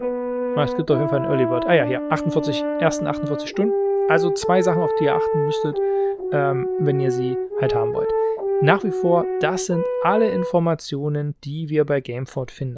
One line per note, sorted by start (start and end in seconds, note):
0.00 0.87 B3
0.87 1.76 E4
1.76 3.52 D4
3.53 4.41 G4
4.41 5.73 A4
5.73 6.17 G4
6.18 7.50 F#4
7.50 7.94 G#4
7.94 8.38 A4
8.38 8.80 G4
8.80 9.68 F#4
9.69 10.57 B4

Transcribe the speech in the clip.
Ah, es gibt auf jeden Fall einen Early Bird. Ah ja, hier, 48, ersten 48 Stunden. Also zwei Sachen, auf die ihr achten müsstet, ähm, wenn ihr sie halt haben wollt. Nach wie vor, das sind alle Informationen, die wir bei Gameford finden.